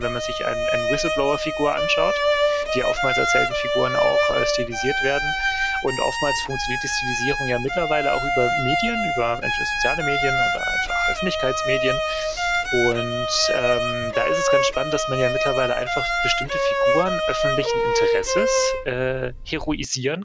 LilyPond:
\new Staff \with { instrumentName = "violin" } { \time 4/4 \tempo 4 = 102 dis''2. d''4~ | d''8 dis''8 f''4 d''2 | g''2 ais''4 gis''4~ | gis''4 f''2. |
gis''4 f''4 fis''8 f''8 dis''4~ | dis''4 f''8 fis''8 dis''2 | cis''4 dis''2 f''4 | cis''4 dis''4 ais'4 c''4 | }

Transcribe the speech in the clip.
wenn man sich eine ein Whistleblower-Figur anschaut, die ja oftmals als Heldenfiguren auch äh, stilisiert werden. Und oftmals funktioniert die Stilisierung ja mittlerweile auch über Medien, über entweder soziale Medien oder einfach Öffentlichkeitsmedien. Und ähm, da ist es ganz spannend, dass man ja mittlerweile einfach bestimmte Figuren öffentlichen Interesses äh, heroisieren